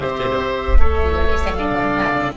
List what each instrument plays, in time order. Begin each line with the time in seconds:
0.00 bassoon C4, clarinet G4, oboe C5, flute E5
0.78 bassoon A3, clarinet A4, oboe C#5
1.54 bassoon D4, oboe D5, flute F5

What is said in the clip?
del Estero. Digo, esas lenguas madres,